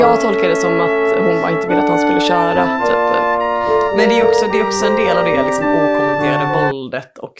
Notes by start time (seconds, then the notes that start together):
0.00 A3 C#4 A4 E5
1.67 D4 F#5
2.27 A5
2.54 C4 E4
2.79 A#3 F4 D5
3.39 A#5
3.66 A3
3.90 G3 A#3
4.21 A3
4.49 G3 G4 A#4
4.78 A3 C5
5.04 A#3 D5
5.32 C4
5.59 D4 A5
6.16 D3 F#4
6.47 C5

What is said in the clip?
Jag tolkar det som att hon bara inte ville att han skulle köra. Typ. Men det är också, det är också en del av det liksom okommenterade våldet och